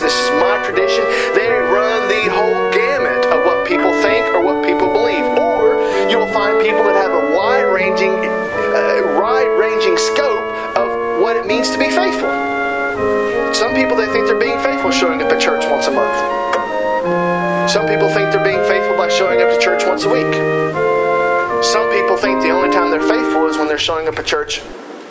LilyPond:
<<
  \new Staff \with { instrumentName = "trumpet" } { \time 4/4 \tempo 4 = 81 d''4 e''4 d''4 cis''4 | d''4 e''4 fis''2 | e''4 d''8 e''4 d''4.~ | d''8 cis''2. dis''8~ |
dis''8 f''4 dis''2 f''8~ | f''8 g''4 gis''8 ais''4 gis''4 | g''4 f''2 dis''4 | f''4 d''4 c''4 ais'4 | }
  \new Staff \with { instrumentName = "horn" } { \time 4/4 b'4 cis''8 b'4. ais'4 | b'4 a'2 b'4~ | b'8 a'8 b'8 cis''2 b'8~ | b'8 a'2 ais'4 gis'8~ |
gis'1~ | gis'8 cis''2 c''4 d''8 | dis''4. c''8 d''4 ais'4 | c''4 ais'4 gis'4 g'4 | }
  \new Staff \with { instrumentName = "trombone" } { \time 4/4 fis'4 g'4 fis'2~ | fis'4 e'4 d'2~ | d'8 cis'8 d'8 cis'8 b8 a4 e'8~ | e'2~ e'8 f'4 dis'8~ |
dis'8 cis'4 c'8 cis'8 dis'8 c'8 cis'8~ | cis'4 dis'8 f'4 dis'8 f'4 | ais8 g'8 c''4 ais'8 gis'8 g'4 | f'2 dis'8 f'8 g'4 | }
  \new Staff \with { instrumentName = "tuba" } { \time 4/4 b4 ais4 b4 fis4 | b8 cis'8 d'8 cis'8 d'8 cis'8 b8 a8 | g8 a4. gis8 fis4 gis8~ | gis8 a2 ais4 c'8~ |
c'8 cis'4 gis8 ais8 c'8 gis8 cis'8 | c'8 ais4 gis4. f4 | dis4 gis4 ais4 dis4 | a4 ais4 c'8 d'8 dis'4 | }
>>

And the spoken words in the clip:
This is my tradition. They run the whole gamut of what people think or what people believe. Or you will find people that have a wide ranging, uh, wide ranging scope of what it means to be faithful. Some people they think they're being faithful showing up at church once a month. Some people think they're being faithful by showing up to church once a week. Some people think the only time they're faithful is when they're showing up at church